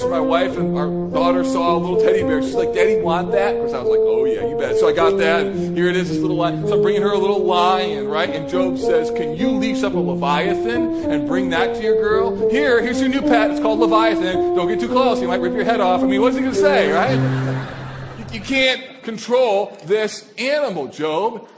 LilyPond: \new Staff \with { instrumentName = "tuba" } { \time 4/4 \tempo 4 = 109 c'4 f4 c'4 f8 a8 | c'8 ais8 a8 f8 ais4 a4 | ais8 a8 g4 f4 dis4 | gis2. cis'8 c'8 |
ais4 c'4 f4 f'8 e'8 | d'8 c'8 ais8 a8 g8 a8 ais8 c'8 | d'4 e'4 f'4 b4~ | b4 c'4 g4 c4 | }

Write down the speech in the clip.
for my wife, and our daughter saw a little teddy bear. She's like, Daddy, want that? Of course, I was like, Oh, yeah, you bet. So I got that, and here it is, this little lion. So I'm bringing her a little lion, right? And Job says, Can you leash up a Leviathan and bring that to your girl? Here, here's your new pet. It's called Leviathan. Don't get too close. You might rip your head off. I mean, what's he going to say, right? you can't control this animal, Job.